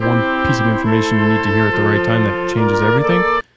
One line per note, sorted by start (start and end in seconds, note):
0.00 0.84 C4
0.00 1.70 E4
0.00 0.85 G4
0.00 2.56 C5
0.84 1.69 A3
0.84 2.57 A4
1.70 2.55 F3
1.70 2.98 F4
2.55 3.40 A#3
2.55 3.00 A#4
2.55 3.41 D5
3.00 3.41 A4
3.00 3.41 D5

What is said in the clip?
one piece of information you need to hear at the right time that changes everything.